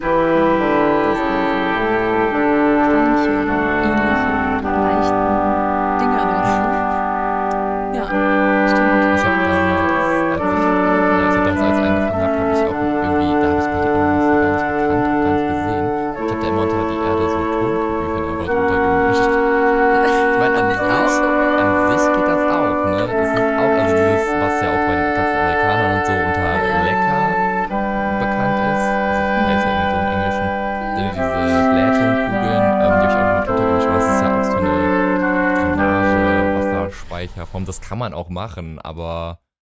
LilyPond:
<<
  \new Staff \with { instrumentName = "flute" } { \time 4/4 \tempo 4 = 52 b'4 a'2. | g'2. b'4 | cis''4 d''4 e''4 fis''4~ | fis''2 cis''2 |
fis''2 d''2 | e''4 fis''2 a''4 | g''2. e''4 | d''4 c''2 b'4 | }
  \new Staff \with { instrumentName = "oboe" } { \time 4/4 g'2. fis'4 | d'2. g'4~ | g'4 a'4 b'8 a'4.~ | a'1 |
fis'1 | a'1 | b'2. g'4~ | g'8 f'8 e'4 a'8 fis'8 g'4 | }
  \new Staff \with { instrumentName = "clarinet" } { \time 4/4 e'2 d'4. c'8 | b2. d'4 | e'4 d'4. cis'8 d'4~ | d'2 e'2 |
cis'2 d'2 | cis'4 d'2.~ | d'2. c'4 | b4 c'4 d'2 | }
  \new Staff \with { instrumentName = "bassoon" } { \time 4/4 e8 d8 cis8 a,8 d4 d,4 | g,2. g4 | fis8 e8 fis4 g8 a8 d4~ | d2 a2 |
ais2 b2 | a4 d'2 fis4 | g2. c'4 | g4 a8 g8 fis4 g4 | }
>>